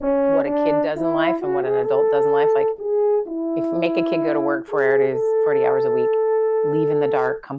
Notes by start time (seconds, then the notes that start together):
0.00 C#4
0.44 D4
0.95 E4
1.41 F#4
1.63 G#4
1.84 A4
2.78 G#4
3.26 E4
4.68 G#4
5.10 A4